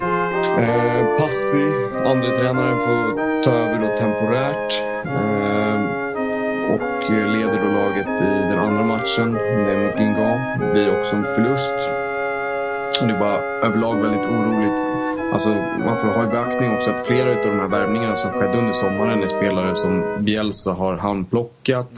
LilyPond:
<<
  \new Staff \with { instrumentName = "trumpet" } { \time 4/4 \tempo 4 = 95 c''4 d''2 dis''4 | f''4 g''4 gis''2 | f''4.~ f''16 dis''4 f''4 g''16~ | g''8. gis''4 f''4 dis''4 gis''16~ |
gis''8. fis''4 f''2~ f''16~ | f''2 fis''4 a''4 | gis''4 fis''8. e''16 dis''4 e''4 | fis''4 dis''2 b'4 | }
  \new Staff \with { instrumentName = "horn" } { \time 4/4 gis'8 g'8 f'4 b'4 c''4 | ais'2 c''2 | gis'2.~ gis'8. ais'16~ | ais'8. gis'4. ais'8 c''4 dis''16~ |
dis''8. c''4 cis''2~ cis''16~ | cis''2 b'2~ | b'4 cis''4 b'2 | cis''4 b'4 ais'4 gis'4 | }
  \new Staff \with { instrumentName = "trombone" } { \time 4/4 f'8 dis'8 d'4 g'2 | f'4 dis'2. | cis'4.~ cis'16 dis'4 cis'4~ cis'16~ | cis'8. dis'4 f'8 g'8 gis'4 dis'16~ |
dis'8. gis'2.~ gis'16~ | gis'2 fis'2 | e'4 cis'4 fis'4 gis'4 | fis'2 dis'2 | }
  \new Staff \with { instrumentName = "tuba" } { \time 4/4 f4 ais8 a8 g4 c'4 | d'4 dis'4 gis2 | cis8. cis'4 c'4 b4 ais16~ | ais8. c'4 cis'4 gis8 ais8 c'16~ |
c'8. gis4 cis'2~ cis'16~ | cis'2 d'4 dis'4 | e'4 ais4 b4 gis4 | ais4 b4 g4 gis4 | }
>>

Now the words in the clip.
Passi, andra tränaren får ta över då temporärt. och leder då laget i den andra matchen, om det är mot Guingamp. Blir också en förlust. Och det är bara överlag väldigt oroligt. Alltså, man får ha i beaktning också att flera av de här värvningarna som skedde under sommaren är spelare som Bielsa har handplockat.